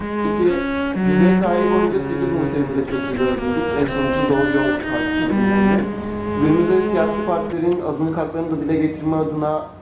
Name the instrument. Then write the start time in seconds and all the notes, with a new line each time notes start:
cello
0.00 G#3
0.48 C#4
0.95 F#3
1.44 G#3
1.91 C#3
2.91 C#4
3.17 C4
3.38 A#3
3.88 C4
4.32 D4
4.83 D#4
5.30 G3
5.80 G#3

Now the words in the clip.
Peki Cumhuriyet tarihi boyunca 8 Musevi milletvekili görebildik. En sonuncusu Doğru Yol Partisi döneminde. Günümüzde siyasi partilerin azınlık haklarını da dile getirme adına